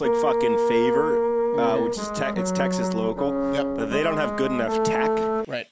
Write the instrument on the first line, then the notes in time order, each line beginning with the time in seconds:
bassoon
0.02 A#3
1.96 G#3
2.34 F#3
3.15 C#3
3.89 G#3
4.65 A3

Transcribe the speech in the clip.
like fucking Favor, uh, which is te- it's Texas local. Yep. But they don't have good enough tech. Right.